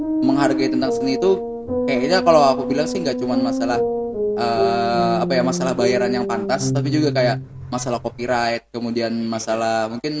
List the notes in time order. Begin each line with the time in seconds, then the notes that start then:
0.00 D#4
0.84 A#3
1.67 B3
3.31 C4
3.72 A#3
4.13 G#3
4.55 G3
4.92 F3
5.77 G3
6.59 C3